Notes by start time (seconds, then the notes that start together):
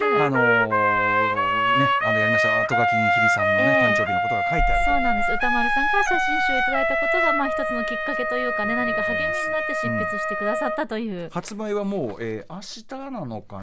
0.00 G#4
0.34 A#4
0.70 C5
1.35 C#5
2.00 D#5
2.71 F5
3.38 D#5
4.06 F5
5.40 G#5
6.06 F#5
6.74 E5
7.42 D#5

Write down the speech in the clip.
あのーねあのやりました。後書きに日比さんのね、ええ誕生日のことが書いてあるといそうなんです。ね歌丸さんから写真集をいただいたことがまあ一つのきっかけというかね何か励みになって執筆してくださったという、発売はもう、えー、明日なのかな？